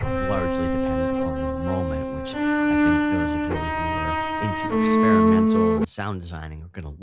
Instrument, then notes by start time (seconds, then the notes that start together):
double bass
0.02 C4
2.33 D4
3.52 D#4
4.70 A3